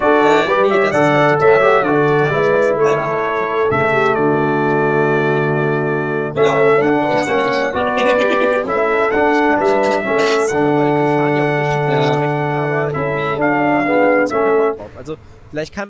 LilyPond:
<<
  \new Staff \with { instrumentName = "trumpet" } { \time 4/4 \tempo 4 = 130 d''4. e''8 fis''4 e''4 | d''2 cis''2 | e''4 d''2.~ | d''4.~ d''16 e''4 fis''4~ fis''16~ |
fis''8. d''2 e''4 fis''16~ | fis''8. e''2 fis''4~ fis''16~ | fis''1 | e''4 f''2 e''4 | }
  \new Staff \with { instrumentName = "horn" } { \time 4/4 a'4 b'8 cis''8 d''4 cis''4 | a'4 b'4 a'2~ | a'8 g'8 fis'2.~ | fis'4.~ fis'16 a'4. b'8 cis''16~ |
cis''8. b'2 a'4~ a'16~ | a'8. b'4 a'2~ a'16~ | a'1~ | a'2 gis'4 a'4 | }
  \new Staff \with { instrumentName = "trombone" } { \time 4/4 fis'4 g'4 a'4. g'8 | fis'4 e'2. | a1~ | a4.~ a16 cis'4 d'4 cis'16~ |
cis'8. fis'4 g'4 e'4 d'16~ | d'4.~ d'16 cis'4 d'4~ d'16~ | d'1 | e'4 d'4 b4 cis'4 | }
  \new Staff \with { instrumentName = "tuba" } { \time 4/4 d'4 g4 d4 a4 | d4 gis4 a2 | cis4 d2.~ | d4.~ d16 a4 d'4 ais16~ |
ais8. b2 cis'4 d'16~ | d'8. g4 a4 d4~ d16~ | d1 | cis'4 d'2 a4 | }
>>